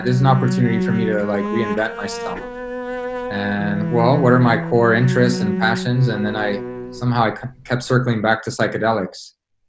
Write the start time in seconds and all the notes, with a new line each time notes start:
0.00 F#3
1.20 G#3
1.78 A#3
2.39 B3
3.56 E3
4.73 F#3
5.87 B2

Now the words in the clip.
This is an opportunity for me to like reinvent myself and well what are my core interests and passions and then i somehow i kept circling back to psychedelics